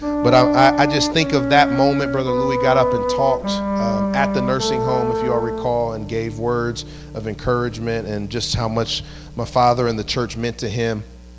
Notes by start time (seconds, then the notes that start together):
0.00 D4
1.18 C#4
2.24 B3
3.42 G3
4.57 A3
5.68 D3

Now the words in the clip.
but I, I just think of that moment. Brother Louis got up and talked um, at the nursing home, if you all recall, and gave words of encouragement and just how much my father and the church meant to him.